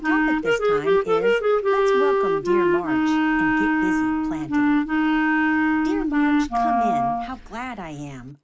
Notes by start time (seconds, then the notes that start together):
0.00 D#4
0.42 A#4
0.59 G#4
0.83 G4
1.05 A4
1.21 A#4
1.41 G#4
1.62 G4
2.42 F4
2.83 D#4
4.48 D4
4.85 D#4
6.08 D4
6.48 A#3